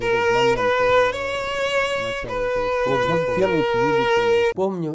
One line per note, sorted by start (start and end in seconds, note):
0.00 0.56 A#4
0.56 1.12 B4
1.12 2.25 C#5
2.28 3.41 B4
3.41 4.52 A#4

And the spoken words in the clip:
вот этот момент э, начала этого чтения? Помню, Может, помню. первую книгу помните? Помню,